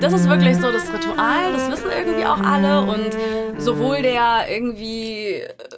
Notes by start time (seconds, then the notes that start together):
0.00 F3
0.58 F4
0.85 E4
1.14 D4
1.44 C4
1.79 A#3
2.03 A3
2.35 G3
2.95 A3
3.53 D3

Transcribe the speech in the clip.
Das ist wirklich so das Ritual. Das wissen irgendwie auch alle. Und sowohl der irgendwie, äh,